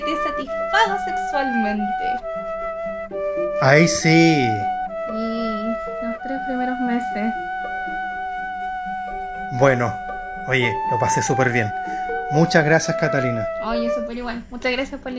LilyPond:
\new Staff \with { instrumentName = "flute" } { \time 4/4 \tempo 4 = 136 d''4 e''4 fis''4 g''4 | fis''4 e''2 d''4~ | d''4 fis''2 e''4~ | e''2 fis''2~ |
fis''1~ | fis''1 | a''4. g''8 fis''2~ | fis''4 e''2 d''4 | }